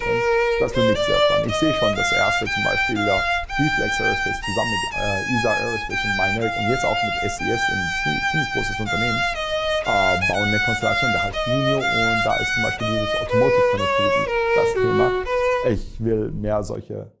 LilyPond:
\new Staff \with { instrumentName = "violin" } { \time 4/4 \tempo 4 = 122 ais'4. c''8 d''4 dis''4 | f''4 g''4 f''4 g''4~ | g''4 ais''4 gis''2 | g''4 f''2 g''4~ |
g''2 f''4 dis''4 | f''8. gis''16 fis''4 f''4 dis''4 | f''4 fis''4 dis''4 b'4 | cis''4 ais'4 fis'4 b'4 | }